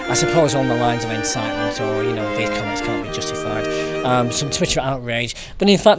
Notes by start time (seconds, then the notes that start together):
0.00 D4 F4 A#4 F5
0.42 D#4 G5
1.10 D4
1.33 C4 D4 D5
1.53 B3
1.75 C4 D#4 G4
1.96 A#3
2.19 G#3 C5 F5
2.62 A#3 D4 A#4
2.80 F4
3.02 D#3 A#3 G4 D#5